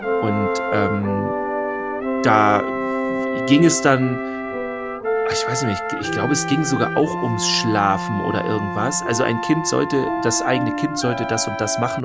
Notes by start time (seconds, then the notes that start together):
0.00 A3 C4 A4 F5
1.03 B3 D4 G4 D5
2.00 C4 E5
4.01 G4 C5
4.52 B3
5.00 A3 A4 F5
6.02 E3 G4 G5
7.01 F3 F4 A5
9.03 F4
10.03 E4 F5
10.52 D4
11.00 C#4 E4 G5
11.54 E5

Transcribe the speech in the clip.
und ähm, da ging es dann ich weiß nicht, ich, ich glaube, es ging sogar auch ums Schlafen oder irgendwas. Also ein Kind sollte, das eigene Kind sollte das und das machen